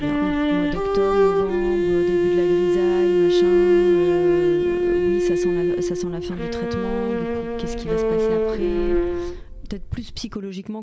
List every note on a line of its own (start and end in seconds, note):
0.00 0.75 D4
0.75 1.49 G4
1.49 6.36 F4
6.37 7.86 A#3
7.86 8.59 A3
8.59 9.34 F3